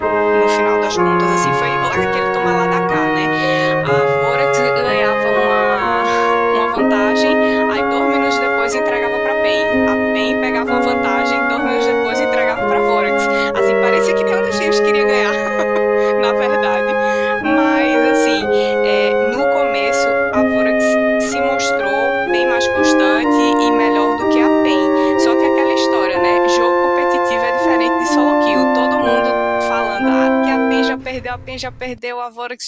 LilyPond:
<<
  \new Staff \with { instrumentName = "trumpet" } { \time 4/4 \tempo 4 = 62 c''4 cis''2 dis''4 | f''4 dis''4 cis''4 dis''4 | f''4 dis''2 f''4 | fis''4 f''4 e''8 dis''4.~ |
dis''4 gis''4 g''4 fis''4 | f''4 dis''4 f''8 g''8 gis''4 | ais''2. a''4~ | a''2 g''2 | }
  \new Staff \with { instrumentName = "horn" } { \time 4/4 gis'2 ais'4. c''8 | cis''4 c''4 ais'4 gis'4~ | gis'1 | ais'8 c''8 cis''2~ cis''8 c''16 cis''16 |
c''2 cis''4 c''4 | cis''4 dis''4 cis''4 c''4 | ais'4 dis''8 cis''8 c''2~ | c''4 d''2 c''8 ais'8 | }
  \new Staff \with { instrumentName = "trombone" } { \time 4/4 dis'4 f'4 fis'2 | gis'4. fis'8 f'4 dis'4 | cis'4 dis'2 cis'4~ | cis'8 dis'8 f'8 cis'8 ais'4 gis'4~ |
gis'2 cis'8 ais'8 gis'4~ | gis'2.~ gis'8 g'8 | f'4 g'2 f'4~ | f'2. e'4 | }
  \new Staff \with { instrumentName = "tuba" } { \time 4/4 gis4 f8 cis8 fis8 f8 dis4 | cis4 gis4 ais4 c'4 | cis'2 c'4 b4 | ais4 gis4 g4 gis4~ |
gis2 dis'4 gis4 | cis'4 c'4 cis'4 f'8 dis'8 | d'4 dis'4 e'4 f'4~ | f'8 e'8 d'8 c'8 ais4 c'4 | }
>>